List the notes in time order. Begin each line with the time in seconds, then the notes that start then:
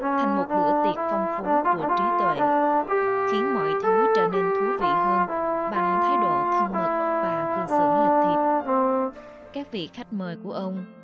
0.00 C#4
0.48 D4
0.95 E4
1.44 D4
1.64 F4
1.82 D4
1.88 F4
2.38 D4
2.88 G4
3.83 A4
4.31 G4
4.80 F4
5.28 E4
5.74 F4
6.73 E4
7.68 D4
8.64 C4